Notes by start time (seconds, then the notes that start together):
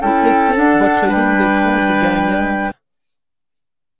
0.00 C#4 E4 A4 G5
0.54 D4 F#5
1.08 G3 B4 G5